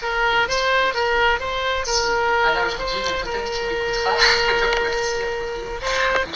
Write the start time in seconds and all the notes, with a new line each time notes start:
0.02 A#4
0.48 C5
0.93 A#4
1.39 C5
1.86 A#4
2.79 C5
3.25 A#4
5.81 C5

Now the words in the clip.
et les soutenir. Donc, euh, s'il n'est pas là aujourd'hui, mais peut-être qu'il m'écoutera. Donc, merci à Pauline. Donc,